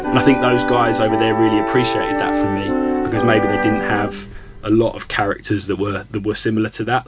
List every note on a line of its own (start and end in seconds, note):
0.00 1.06 B3
0.00 1.03 D4
0.00 2.62 G4
0.00 1.06 B4
1.04 2.06 C#4
1.04 2.08 E4
1.04 3.12 A4
2.06 3.10 D4
2.06 2.62 D4
2.63 3.10 C4
2.63 3.12 F#4
3.10 4.18 G3
3.10 4.13 B3
3.10 4.15 D4
3.10 4.16 G4